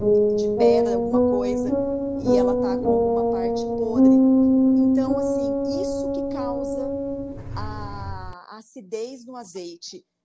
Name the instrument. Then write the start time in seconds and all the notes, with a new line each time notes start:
tuba
0.00 G#3
0.57 A#3
1.11 B3
1.68 C#4
2.25 B3
2.84 A#3
3.95 C4
5.06 C#4